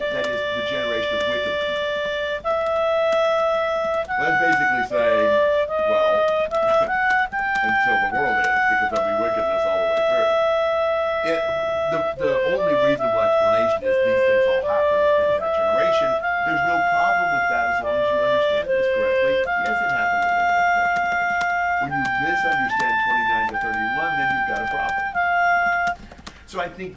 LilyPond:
\new Staff \with { instrumentName = "clarinet" } { \time 4/4 \tempo 4 = 74 d''2. e''4~ | e''4 fis''4 d''4 dis''4 | e''8 fis''8 g''4 fis''4 e''4~ | e''2. c''8 d''8 |
e''4 c''4 d''4 e''4 | f''2 d''4 c''4 | f''2. g''4 | a''4 g''2 f''4 | }